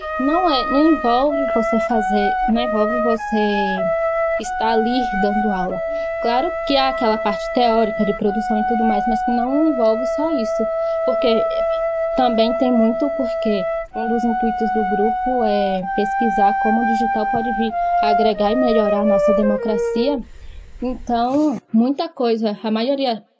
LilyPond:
\new Staff \with { instrumentName = "flute" } { \time 4/4 \tempo 4 = 95 dis''2 e''4 fis''4 | dis''4 gis''4 e''4 fis''4~ | fis''4 e''2.~ | e''4 fis''2 e''4~ |
e''1~ | e''2 fis''2~ | fis''4 g''2. | f''4 dis''4 d''8. c''16 ais'4 | }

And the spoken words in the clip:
não é, não envolve você fazer, não envolve você estar ali dando aula. Claro que há aquela parte teórica de produção e tudo mais, mas não envolve só isso, porque também tem muito porque um dos intuitos do grupo é pesquisar como o digital pode vir agregar e melhorar a nossa democracia. Então, muita coisa, a maioria,